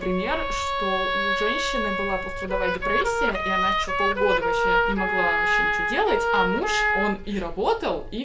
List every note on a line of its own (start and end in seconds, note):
0.00 2.48 C#5
2.49 2.76 B4
2.81 3.04 C#5
3.04 3.31 A#4
3.33 3.87 D#5
3.87 4.14 C#5
4.15 4.40 B4
4.40 4.95 A#4
4.96 6.06 G#4
6.06 6.61 A#4
6.62 7.17 G#4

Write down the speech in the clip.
пример, что у женщины была пострадовая депрессия, и она что полгода вообще не могла вообще ничего делать, а муж, он и работал, и